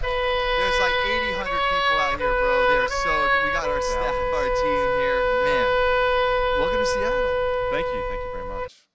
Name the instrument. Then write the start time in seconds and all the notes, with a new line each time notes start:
oboe
0.03 B4
1.45 C#5
2.19 B4
2.89 C#5
3.62 B4